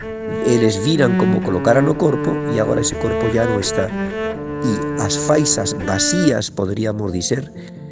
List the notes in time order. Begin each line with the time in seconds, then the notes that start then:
0.01 A3
0.94 F#3
1.45 C#3
1.94 D3
2.93 A3
3.35 B3
3.64 A3
3.89 G3
4.10 A3
4.34 D3
5.83 D4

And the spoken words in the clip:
eles viran como colocaran o corpo e agora ese corpo ya non está e as faixas vacías, poderíamos dizer,